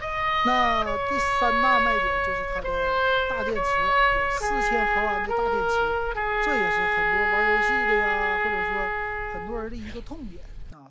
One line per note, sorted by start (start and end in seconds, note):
0.00 0.85 D#5
0.85 2.61 C#5
2.63 3.51 C5
3.55 4.40 C#5
4.40 5.28 G#4
5.28 6.15 A#4
6.15 9.68 G#4